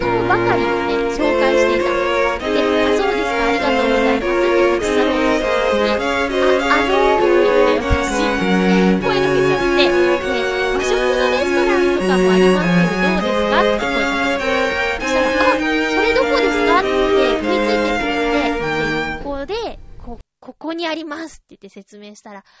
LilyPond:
<<
  \new Staff \with { instrumentName = "violin" } { \time 4/4 \tempo 4 = 100 ais'2 c''4 cis''4 | dis''4 f''2 cis''4 | dis''2 f''8 dis''8 f''8 dis''8 | cis''4 fis''2 gis''4~ |
gis''4 fis''4 gis''2 | ais''4 gis''4 dis''4 f''4 | g''4 gis''4 g''4 f''4 | dis''4 f''2 g''4 | }
  \new Staff \with { instrumentName = "violin" } { \time 4/4 f'2 c''4. ais'8 | gis'4. ais'8 c''4 ais'4 | gis'8 ais'8 c''4 cis''8 c''8 cis''4 | gis'4 cis''8 b'8 ais'4 cis''4~ |
cis''2 dis''4 cis''4~ | cis''2 c''4 cis''4~ | cis''4 c''4 ais'4. gis'8 | g'4 c''4 ais'2 | }
  \new Staff \with { instrumentName = "viola" } { \time 4/4 cis'2 f'2 | dis'4 cis'4 c'4 f'4 | dis'4 gis'4. fis'8 gis'8 fis'8 | f'8 dis'8 cis'2 fis'4 |
f'4 fis'2 f'4 | fis'4 gis'2. | ais'4 dis'2 d'4 | dis'2 d'4 ais4 | }
  \new Staff \with { instrumentName = "cello" } { \time 4/4 ais,4 ais4 a4 ais4 | c'4 cis'4 a4 ais4 | c'4 ais8 gis8 cis'2 | b4 ais8 gis8 fis4 cis4 |
cis'8 b8 ais4 b4 cis'4 | fis4 f8 fis8 gis4 cis'4 | c'8 ais8 c'8 d'8 dis'4 ais4 | c'8 ais8 gis4 ais4 dis4 | }
>>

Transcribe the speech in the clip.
ものばかりをね、紹介していたんです。で、あ、そうですか、ありがとうございますって立ち去ろうとした時に、あ、あのーって言って私、声かけちゃって、で、和食のレストランとかもありますけどどうですかって声かけたんですよ。そしたら、あ、それどこですかって食いついてくれて、で、ここでこ、ここにありますって言って説明したら、